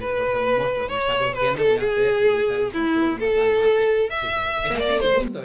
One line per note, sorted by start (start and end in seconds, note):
0.00 0.88 B4
0.88 1.34 C#5
1.34 1.57 B4
1.57 1.79 A4
1.79 2.70 G#4
2.73 3.19 E4
3.19 4.10 A4
4.10 4.78 E5
4.79 5.00 D5
5.00 5.23 C5